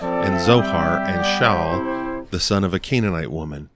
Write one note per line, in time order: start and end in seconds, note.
0.00 0.55 F3
0.00 1.12 C4
0.00 0.57 A4
0.00 0.28 D5
0.30 0.43 E5
0.43 0.57 F5
0.55 1.67 G3
0.55 2.25 G4
0.55 1.10 E5
1.10 1.67 B3
1.10 1.38 D5
1.40 2.24 C5
1.67 2.25 C3
1.67 2.23 E4